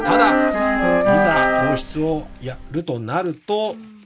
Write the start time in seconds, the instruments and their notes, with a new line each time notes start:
0.00 bassoon B3, clarinet D4, oboe G4, flute F5
0.26 bassoon C4, flute D#5
0.52 bassoon G#3, clarinet C4, oboe G#4
0.78 bassoon F3, flute D5
1.03 bassoon G3, clarinet B3, oboe G4
1.29 bassoon C3, clarinet C4, flute D#5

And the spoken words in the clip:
ただ、いざ放出をやるとなると、